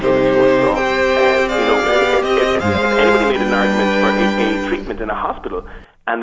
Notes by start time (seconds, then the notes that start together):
0.00 C3 D#4 G4 C5
0.70 C4 G4 C5 G5
1.48 G#4 D5 F5
1.86 B3 G4
2.21 C4 D#5
2.59 G#3 G#4 C5 F5
3.33 G3 D4 B4 G5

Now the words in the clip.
drug actually works at all." Um, you know, if if if, Yeah. if anybody made an argument for a, a treatment in a hospital, and